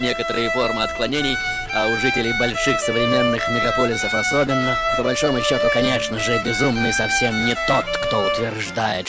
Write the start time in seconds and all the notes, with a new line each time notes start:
0.00 E5
1.12 F#5
1.68 G5
2.23 F#5
2.54 E5
2.81 D5
3.37 E5
3.90 F#5
4.48 E5
5.03 D5
6.17 E5
6.44 F#5
6.74 G5
7.30 F#5
7.55 E5
7.86 D5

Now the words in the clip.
некоторые формы отклонений, а у жителей больших современных мегаполисов особенно. По большому счету, конечно же, безумный совсем не тот, кто утверждает,